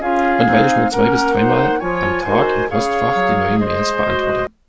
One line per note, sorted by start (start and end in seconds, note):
0.00 0.45 C#4
0.00 0.44 F4
0.00 0.90 G#4
0.00 0.90 F5
0.44 0.92 C4
0.44 0.89 D#4
0.90 1.81 A#3
0.90 1.36 C#4
0.90 1.35 A#4
0.90 1.79 F#5
1.35 1.80 D#4
1.35 1.79 C5
1.79 2.25 F3
1.79 2.25 F4
1.79 2.23 C#5
1.79 2.69 G#5
2.23 2.70 D#3
2.23 2.68 F#4
2.23 2.68 C5
2.68 3.15 C#3
2.68 4.02 G#4
2.68 3.59 C#5
2.68 3.58 F5
3.15 3.58 F#3
3.58 4.47 G#3
3.58 4.47 C5
3.58 4.47 D#5
4.05 4.47 F#4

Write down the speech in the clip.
und weil ich nur zwei bis dreimal am Tag im Postfach die neuen Mails beantworte.